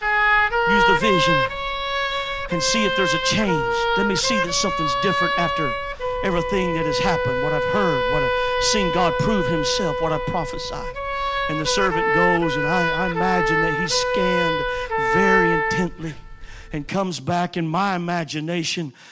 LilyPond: \new Staff \with { instrumentName = "oboe" } { \time 4/4 \tempo 4 = 121 gis'4 ais'4 c''4 cis''4~ | cis''4 c''2 ais'4~ | ais'8 c''8 cis''2. | b'1~ |
b'1~ | b'2 cis''4. b'8 | a'4 b'4. a'4. | b'2 a'2 | }